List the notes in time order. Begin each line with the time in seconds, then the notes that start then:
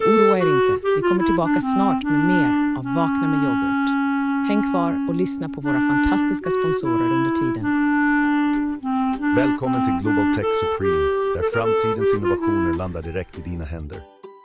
0.00 A4
0.37 F#4
0.82 G4
1.01 F4
1.18 E4
1.42 D4
1.61 C4
2.01 D4
2.81 C#4
5.61 D4
6.41 F#4
6.80 E4
7.59 D4
8.80 C4
9.18 D4
9.62 C4
10.02 D4
10.39 A4
10.80 G4
11.39 A4
11.52 A#4
11.62 A4
11.97 G4
12.21 F4
12.37 E4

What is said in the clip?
oroa er inte, vi kommer tillbaka snart med mer av Vakna med yoghurt. Häng kvar och lyssna på våra fantastiska sponsorer under tiden. Välkommen till Global Tech Supreme, där framtidens innovationer landar direkt i dina händer.